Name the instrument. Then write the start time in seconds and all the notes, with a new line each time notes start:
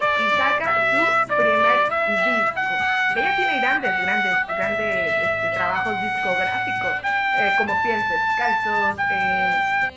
trumpet
0.00 D5
0.65 E5
1.29 D5
1.90 E5
2.55 F#5
3.15 G5
3.82 F#5
4.48 E5
5.74 F#5
7.02 G5
7.67 A5
8.97 G5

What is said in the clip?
y saca su primer disco. Ella tiene grandes, grandes, grandes este, trabajos discográficos, eh, como Pies Descalzos, eh,